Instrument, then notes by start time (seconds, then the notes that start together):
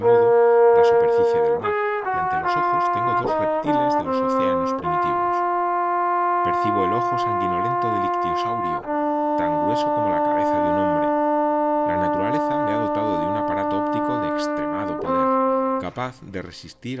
trombone
0.00 A#3
1.63 G#4
2.04 F#4
2.44 F4
3.27 D#4
3.65 D4
4.04 C4
4.83 F4
8.83 D4
15.04 C4